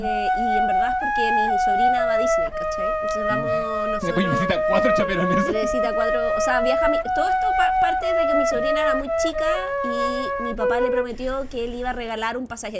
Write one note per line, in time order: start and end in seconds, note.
0.00 1.00 F#5
1.00 1.48 G#5
1.48 1.98 F#5
1.98 2.48 E5
2.50 4.01 D#5
4.01 4.51 C#5
4.52 5.00 D#5
5.00 5.51 C#5
5.51 6.51 D#5
6.51 7.02 E5
7.03 8.01 F#5
8.01 8.51 E5
8.51 9.01 D#5
9.06 9.31 E5
9.32 9.54 D#5
9.54 10.55 C#5
10.58 11.09 B4